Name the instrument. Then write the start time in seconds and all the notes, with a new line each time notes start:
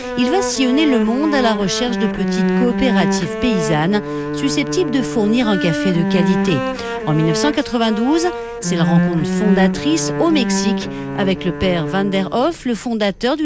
cello
0.00 B3
0.54 A3
1.05 G#3
1.64 A3
1.87 G3
2.16 F#3
2.67 G3
3.23 A3
3.78 D3
5.41 D4
5.94 G3
6.48 C4
6.75 A#3
7.00 A3
7.53 A#3
8.63 F3
9.19 F#3
9.73 D3
10.27 G3
10.83 C#3
11.34 D3